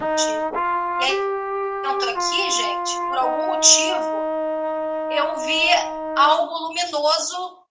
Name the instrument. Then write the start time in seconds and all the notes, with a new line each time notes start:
trombone
0.00 D#4
0.54 F4
1.08 G4
2.14 F4
3.20 D#4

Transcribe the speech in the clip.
E aí, dentro aqui, gente, por algum motivo, eu vi algo luminoso.